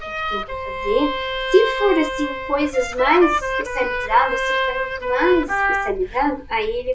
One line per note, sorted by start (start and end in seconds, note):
0.00 0.45 D#5
0.48 2.72 C5
2.72 2.95 F5
2.97 3.20 E5
3.20 3.41 D5
3.41 3.63 C5
3.65 4.09 B4
4.09 5.00 C5
5.00 5.46 B4
5.48 5.93 G4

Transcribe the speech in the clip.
que, que tem para fazer. Se for assim coisas mais especializadas, tratamento mais especializado, aí ele